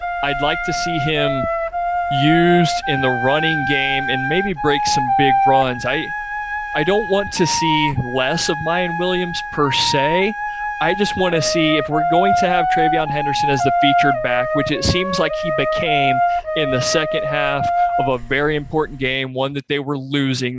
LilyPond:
\new Staff \with { instrumentName = "flute" } { \time 4/4 \tempo 4 = 106 f''2 e''4 f''4~ | f''4 g''2. | gis''4 g''4 gis''2~ | gis''4 ais''4 gis''2~ |
gis''4 ais''4 gis''2 | dis''4 f''4 fis''4 gis''4 | f''4 dis''4 cis''4 dis''4 | f''4 dis''2 f''4 | }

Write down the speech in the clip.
I'd like to see him used in the running game and maybe break some big runs. I I don't want to see less of Miyan Williams per se, I just want to see if we're going to have TreVeyon Henderson as the featured back, which it seems like he became in the second half of a very important game, one that they were losing.